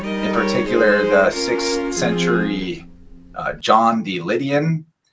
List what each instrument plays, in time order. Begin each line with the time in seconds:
0.00 cello G3, viola D#4, violin A#4 D#5
0.34 violin C#5
0.64 cello G#3, violin G#4 C5
1.29 cello A#3, viola C#4, violin F4 A#4
1.95 cello F3, viola C4, violin G#4